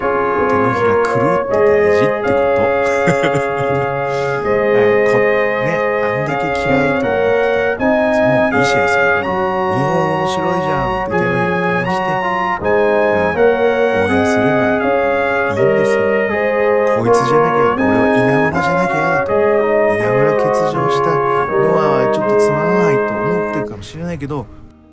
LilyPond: <<
  \new Staff \with { instrumentName = "trumpet" } { \time 4/4 \tempo 4 = 81 cis''2 dis''4 f''4~ | f''2 dis''2~ | dis''8 f''4 fis''4 gis''4 f''8~ | f''8 ais''2~ ais''8 gis''4 |
ais''4 gis''4 fis''2 | f''4 dis''2 cis''4 | gis''4 f''4 dis''2 | cis''2 c''2 | }
  \new Staff \with { instrumentName = "horn" } { \time 4/4 gis'4 ais'8 cis''4 c''8 cis''4~ | cis''2 c''2~ | c''8 cis''2 dis''4 cis''8~ | cis''1~ |
cis''4 c''4 cis''4 dis''4 | cis''2 c''4 ais'4 | gis'4 cis''2 c''4 | gis'4 ais'4 gis'2 | }
  \new Staff \with { instrumentName = "trombone" } { \time 4/4 f'2 gis'2~ | gis'1~ | gis'4. ais'4 dis'4 gis'8~ | gis'8 fis'2~ fis'8 gis'4 |
fis'8 f'8 dis'4 ais'4 gis'4~ | gis'4 ais'4 gis'4 f'4 | dis'4 f'8 fis'8 gis'8 dis'8 gis'8 fis'8 | f'4 dis'2. | }
  \new Staff \with { instrumentName = "tuba" } { \time 4/4 cis'8 c'8 ais4 gis4 cis'4~ | cis'4 cis4 gis2~ | gis8 cis'8 c'8 ais4 c'4 cis'8~ | cis'8 fis2~ fis8 f4 |
fis4 gis4 ais4 c'4 | cis'4 g4 gis4 ais4 | c'4 cis'4 gis2 | cis4 g4 gis2 | }
>>